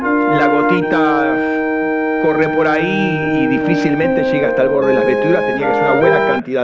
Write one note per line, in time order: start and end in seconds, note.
0.00 0.83 D4
0.00 0.80 F4
0.00 4.01 A#4
0.00 0.81 F5
0.80 5.59 D#4
0.80 2.41 D#4
0.80 4.80 G5
2.41 3.21 D#3
3.23 3.61 D#4
3.61 4.01 D4
4.02 4.41 C4
4.02 5.62 C5
4.41 4.79 A#3
4.79 5.99 G#3
4.79 5.60 G#5
5.59 5.99 D4
5.59 6.40 A#4
5.59 6.01 F5
5.99 6.40 G3
5.99 6.39 E4
5.99 6.40 G5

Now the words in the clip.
la gotita corre por ahí y difícilmente llega hasta el borde de las vestiduras, tenía que ser una buena cantidad